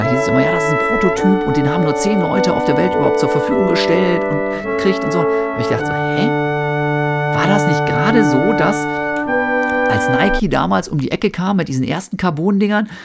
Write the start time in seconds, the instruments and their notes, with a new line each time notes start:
0.00 tuba C#4, trombone E4, horn A4, trumpet E5
1.15 tuba D4, trombone D4, trumpet F#5
1.77 tuba C#4
2.31 tuba B3, horn B4
2.91 tuba A3
3.50 tuba G3, trumpet E5
4.62 tuba A3, trombone C#4, horn A4
5.76 tuba D3, trombone D4, trumpet F#5
8.09 tuba D4
9.25 tuba B3, horn B4, trumpet G5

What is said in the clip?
da hieß es immer, ja, das ist ein Prototyp und den haben nur zehn Leute auf der Welt überhaupt zur Verfügung gestellt und gekriegt und so. Da habe ich gedacht so, hä? War das nicht gerade so, dass als Nike damals um die Ecke kam mit diesen ersten Carbon-Dingern,